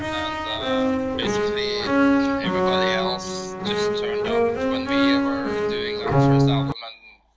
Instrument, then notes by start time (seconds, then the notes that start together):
double bass
0.00 D#4
0.61 C4
1.23 G#3
1.85 C#4
2.44 F#3
3.65 G#3
4.26 A#3
4.55 C4
4.85 C#4
5.44 G#3
6.10 C#3